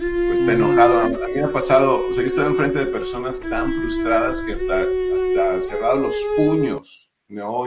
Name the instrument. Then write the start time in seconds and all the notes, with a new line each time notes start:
viola
0.00 F4
1.14 F#4
3.42 E4
4.55 F#4
5.68 G#4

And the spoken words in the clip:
o está enojado. A, mí me ha pasado, o sea, yo he estado enfrente de personas tan frustradas que hasta, hasta cerrado los puños, ¿no?